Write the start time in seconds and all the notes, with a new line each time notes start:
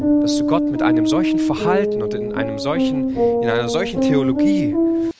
0.00 D4
0.74 D#4
1.58 G#3
2.35 C#4
2.74 C4
3.15 A#3
3.94 C4
4.33 D4
4.72 E4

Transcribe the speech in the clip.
dass du Gott mit einem solchen Verhalten und in einem solchen, in einer solchen Theologie